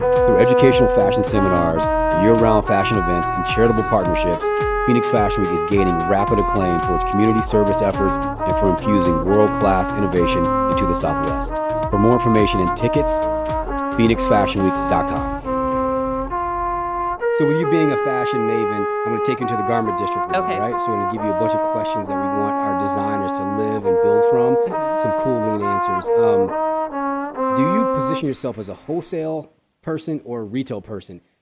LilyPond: \new Staff \with { instrumentName = "trombone" } { \time 4/4 \tempo 4 = 68 b4. cis'8 dis'4 fis'4~ | fis'8 dis'8 gis'4. fis'8 f'8 fis'8~ | fis'8 dis'8 cis'8 dis'8 c'8 cis'4 c'8~ | c'8 cis'8 dis'8 f'4 dis'4 cis'8 |
c'8 cis'4 c'4 f'4 ais'8 | gis'2 fis'8 f'8 fis'8 f'8 | dis'4 cis'2 ais4 | dis'4 f'8 ais8 dis'8 cis'8 c'4 | }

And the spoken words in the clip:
through educational fashion seminars, year round fashion events, and charitable partnerships. Phoenix Fashion Week is gaining rapid acclaim for its community service efforts and for infusing world class innovation into the Southwest. For more information and tickets, phoenixfashionweek.com. So with you being a fashion maven, I'm going to take you into the garment district now, Okay. right? So we're going to give you a bunch of questions that we want our designers to live and build from. Mm-hmm. Some cool lean answers. Um, do you position yourself as a wholesale person or a retail person?